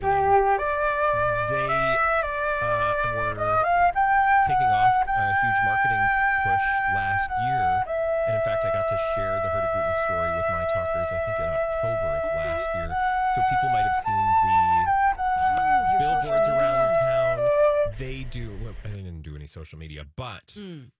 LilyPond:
\new Staff \with { instrumentName = "flute" } { \time 4/4 \tempo 4 = 107 g'4 d''2 e''4 | d''2 dis''8 f''8 g''4 | fis''4 g''2.~ | g''4 fis''4 e''2~ |
e''1~ | e''2. fis''4~ | fis''4 a''4. g''8 fis''4~ | fis''4 e''2 d''4 | }